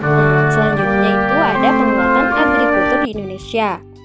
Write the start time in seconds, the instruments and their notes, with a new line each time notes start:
0.00 double bass D3, saxophone A3, oboe F#4, trumpet D5
0.76 double bass G3, saxophone A#3, oboe G4
1.51 double bass A3, saxophone C4, trumpet C5
1.96 oboe F4
2.31 double bass A#3, saxophone D4, trumpet D5
2.72 oboe G4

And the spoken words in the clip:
Nah, selanjutnya itu ada penguatan agrikultur di Indonesia.